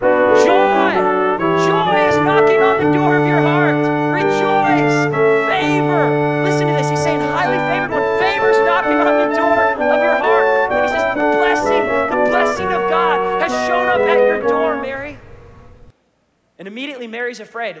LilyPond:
<<
  \new Staff \with { instrumentName = "trumpet" } { \time 4/4 \tempo 4 = 129 fis'4 b'4 a'4 cis''4 | d''4 e''4 fis''2~ | fis''4 g''4 f''4 e''4 | fis''1 |
g''4 a''2 fis''8 g''8 | a''4 g''4 a''4 g''4 | fis''4 e''4 d''4 cis''4~ | cis''4 dis''4 e''8 dis''8 cis''4 | }
  \new Staff \with { instrumentName = "horn" } { \time 4/4 d'4. e'8 fis'4 g'4 | a'1~ | a'4 ais'4 a'2~ | a'1 |
b'4 a'4 cis''4 d''4 | e''4 d''4 cis''4 d''8 e''8 | a'4 b'8 cis''8 fis'8 gis'8 ais'4~ | ais'4 b'2 ais'4 | }
  \new Staff \with { instrumentName = "trombone" } { \time 4/4 b4. cis'8 d'4 e'4 | d'4. cis'8 d'2~ | d'2. cis'4 | d'1~ |
d'4 e'4 a'2~ | a'4 d'8 e'8 fis'4. e'8 | d'4. cis'8 d'8 e'8 fis'4~ | fis'2 b4 cis'4 | }
  \new Staff \with { instrumentName = "tuba" } { \time 4/4 b8 a8 g4 fis4 e4 | fis8 d8 a4 d2~ | d4 g4 d4 a4 | d2. d'8 cis'8 |
b4 cis'4 a4 d'4~ | d'8 cis'8 b4 a4 b8 cis'8 | d'4 gis8 ais8 b4 fis4~ | fis4 b4 gis4 ais4 | }
>>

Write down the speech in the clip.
Joy! Joy is knocking on the door of your heart. Rejoice favor. Listen to this. He's saying, highly favored one. Favor's knocking on the door of your heart. And then he says, the blessing, the blessing of God has shown up at your door, Mary. And immediately Mary's afraid.